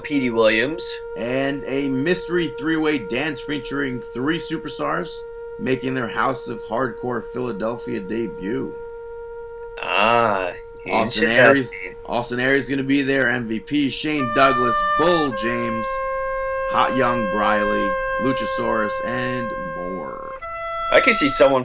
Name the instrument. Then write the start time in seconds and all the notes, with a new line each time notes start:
oboe
0.00 A#4
14.17 D5
15.30 C5
20.41 E5